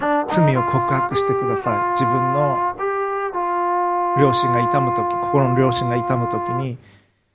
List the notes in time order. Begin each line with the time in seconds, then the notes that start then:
0.00 D4
0.30 D#4
0.55 F4
1.10 G4
1.64 F4
2.78 G4
3.33 F4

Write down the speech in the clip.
罪を告白してください。自分の両親が痛む時心の両親が痛む時に